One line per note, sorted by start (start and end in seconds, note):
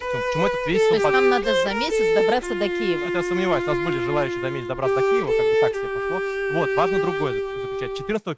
0.00 0.72 B4
0.72 0.96 A4
0.96 1.43 G4
1.43 1.67 C5
1.68 1.89 A#4
1.89 2.37 A4
2.41 4.81 F4
4.81 5.27 G4
5.27 5.73 A4
5.73 8.13 G4